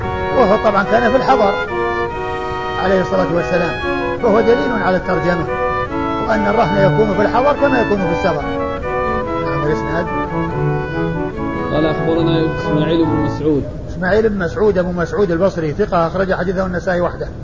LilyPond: <<
  \new Staff \with { instrumentName = "oboe" } { \time 4/4 \tempo 4 = 143 cis''2 dis''4 f''4 | d''4 dis''2. | gis''2 fis''2 | cis''4 d''4 e''4 fis''4~ |
fis''4. g''8 a''4 g''4 | fis''8 e''8 d''4 e''8 d''8 cis''4 | d''8 cis''8 b'2 cis''4~ | cis''4 b'2 a'4 | }
  \new Staff \with { instrumentName = "saxophone" } { \time 4/4 ais'2 b'2 | ais'1 | dis''4 cis''8 b'8 ais'2~ | ais'4 b'4 a'2~ |
a'2. b'4 | cis''4 b'2 a'4~ | a'2 gis'8 fis'8 e'4 | fis'2 e'2 | }
  \new Staff \with { instrumentName = "saxophone" } { \time 4/4 fis'2. gis'4 | f'4 fis'2.~ | fis'4 f'4 cis'2 | fis'2 e'4 d'4~ |
d'2 e'4 d'4 | cis'4 fis'4 e'2 | d'8 e'8 fis'4 e'8 d'8 cis'8 b8 | a2 gis4 cis'4 | }
  \new Staff \with { instrumentName = "double bass" } { \time 4/4 fis2 b4 gis4 | ais4 dis'2~ dis'8 cis'8 | b4 cis'4 fis2~ | fis4 b4 cis'4 d'4 |
d4 d'4 cis'4 b4 | ais4 b8 a8 gis4 a8 gis8 | fis8 e8 d4 e4 a8 gis8 | fis8 e8 d4 e4 a,4 | }
>>